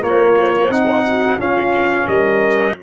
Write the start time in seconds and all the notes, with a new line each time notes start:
0.00 A#3 F4 C#5
0.69 C4 D#4 F#5
1.05 F#4
1.38 C#4 F4 F5
2.06 G3 A#4 D#5